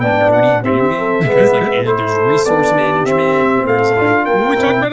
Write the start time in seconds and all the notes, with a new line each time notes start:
0.00 B3 D4 D5 G5
0.32 F#5
0.62 C4 G4 E5
0.97 A4
1.24 G#3 B3 B4
1.84 A3 E4 A4 C5
2.44 B3 D4 D5
2.76 G4
3.05 C4 E5
3.66 A3 A4 F5
3.96 D4 F4
4.23 A#3 A#4 G5
4.56 C4 E4